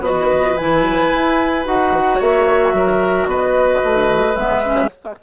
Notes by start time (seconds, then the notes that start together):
0.00 B3 F#4 B4 D#5
0.57 E3 E4 G#5
1.13 E4
1.64 D#4 F#4 F#5
2.18 A#3 C#5 E5
2.73 F#3 A#4
3.25 B3 B4 D#5
3.84 A3
4.35 G#3 B3 E5
4.64 C#4